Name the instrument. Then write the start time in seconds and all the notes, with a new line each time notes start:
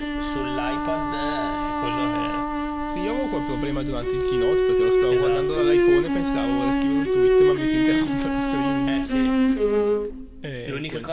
viola
0.00 D4
4.02 F#4
5.54 F4
6.05 C#4
7.05 F#4
7.56 D#4
8.06 C#4
9.09 C4
9.56 G#3